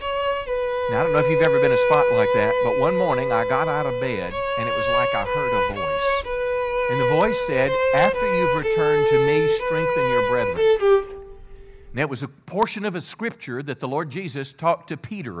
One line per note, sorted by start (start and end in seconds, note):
0.00 0.46 C#5
0.46 4.30 B4
4.30 5.24 C#5
5.24 5.72 B4
5.75 6.23 C#5
6.24 7.66 B4
7.66 8.13 C5
8.13 8.61 B4
8.63 9.59 A4
9.59 10.55 B4
10.56 10.79 A4
10.79 11.03 G4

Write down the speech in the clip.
Now, I don't know if you've ever been in a spot like that, but one morning I got out of bed and it was like I heard a voice. And the voice said, After you've returned to me, strengthen your brethren. And that was a portion of a scripture that the Lord Jesus talked to Peter